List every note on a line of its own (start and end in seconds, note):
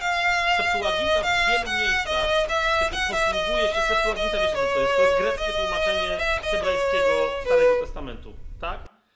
0.00 0.81 F5
0.81 1.22 D#5
1.22 1.64 F5
1.66 2.05 F#5
2.05 2.47 D#5
2.49 2.90 E5
2.92 3.12 F#5
3.12 3.32 E5
3.32 3.73 D#5
3.73 4.14 E5
4.16 4.54 D#5
4.54 5.37 C#5
5.37 6.18 D#5
6.18 6.39 E5
6.42 6.62 D#5
6.62 7.44 C#5
7.44 7.86 B4